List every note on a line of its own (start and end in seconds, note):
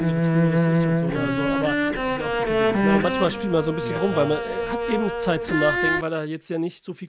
0.00 1.09 E3
1.14 1.65 C#4
1.65 1.92 D4
1.96 2.20 C4
2.20 2.46 A#3
2.46 2.74 A3
2.74 3.01 G3
3.01 3.29 C4
3.30 5.48 A#3
5.50 6.01 F4